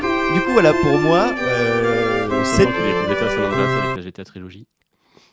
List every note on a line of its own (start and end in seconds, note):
0.00 0.46 E4
0.00 0.45 G4
0.00 0.92 C5
0.00 0.46 G5
0.45 1.35 F4
0.45 0.68 F4
0.45 1.35 A5
0.70 0.93 E4
0.92 1.17 D4
0.92 2.28 D5
1.17 1.37 C4
1.35 2.27 B3
1.35 2.72 G4
1.35 1.80 G5
1.83 2.28 F5
2.29 2.75 C4
2.29 3.07 C5
2.29 2.63 E5
2.63 3.49 D5
2.72 3.07 F3
2.72 3.06 A4
3.07 3.52 G3
3.07 3.96 G4
3.07 3.52 B4
3.49 3.96 C3
3.49 3.96 C5
3.49 3.95 E5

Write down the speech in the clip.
du coup, voilà, pour moi, euh, Pour ceux c'est gens qui découvrent GTA San Andreas avec la GTA trilogie.